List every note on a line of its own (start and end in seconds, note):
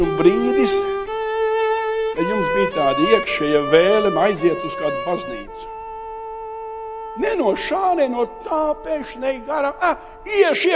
0.02 1.06 G4
1.06 2.15 A4
2.16 2.70 B4
2.71 3.25 C#5
3.27 4.36 D5
4.38 5.46 C#5
5.46 10.37 A4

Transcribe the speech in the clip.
un brīdis, kad jums bija tāda iekšēja vēlme aiziet uz kādu baznīcu. Ne no šā, ne no tā pēkšņi garām. Ah, iešu